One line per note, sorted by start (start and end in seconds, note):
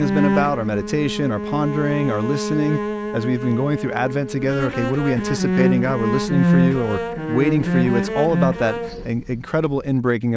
0.00 0.45 G3
0.46 4.48 G#3
4.48 4.71 C#4
4.72 4.94 C4
4.94 5.17 A#3
5.18 5.37 G#3
5.37 5.82 F#3
5.86 6.27 G#3
6.27 6.71 F3
6.71 7.16 A#3
7.16 7.61 D#3
7.65 7.86 F3
7.86 8.06 G3
8.06 8.29 A3
8.31 8.53 F3
8.53 8.97 A#3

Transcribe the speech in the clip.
has been about our meditation, our pondering, our listening. As we've been going through Advent together, okay, what are we anticipating? God, we're listening for you and we're waiting for you. It's all about that incredible inbreaking